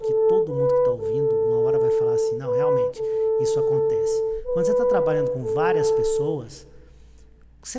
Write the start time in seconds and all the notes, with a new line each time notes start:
0.00 A4
0.47 B4
0.98 A4
2.43 B4
2.95 A4
4.44 B4
5.41 A4